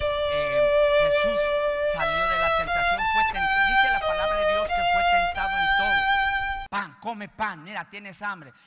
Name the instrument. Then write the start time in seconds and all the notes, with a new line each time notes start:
violin
0.00 D5
1.99 E5
2.67 F5
2.98 A5
3.34 G5
4.01 D#5
4.68 F5
5.34 G5